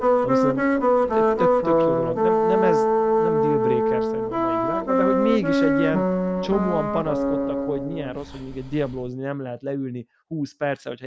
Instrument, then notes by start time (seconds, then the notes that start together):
bassoon
0.00 B3
0.27 C4
0.56 C#4
0.79 B3
1.09 A3
1.37 B3
1.61 E3
2.14 A3
4.30 E4
4.86 C4
5.42 C#4
5.93 F#3
6.50 G#3
7.03 C#3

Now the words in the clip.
ami szerintem tök, tök jó dolog. Nem, nem ez nem deal breaker szerintem a mai világban, de hogy mégis egy ilyen csomóan panaszkodtak, hogy milyen rossz, hogy még egy diablózni nem lehet leülni 20 perccel, hogyha